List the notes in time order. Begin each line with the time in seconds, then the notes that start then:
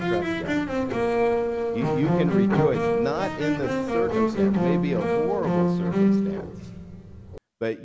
0.00 F4
0.22 E4
0.46 D4
0.67 C4
0.91 A#3
1.82 D#3
2.06 F3
2.29 G3
2.55 D#3
2.73 A#3
3.19 D#4
3.40 D4
3.64 C4
3.87 A#3
4.12 A3
4.35 G3
4.55 F3
4.99 A#3
5.45 F3
5.91 G3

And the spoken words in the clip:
trust God. You, you can rejoice, not in the circumstance, maybe a horrible circumstance, but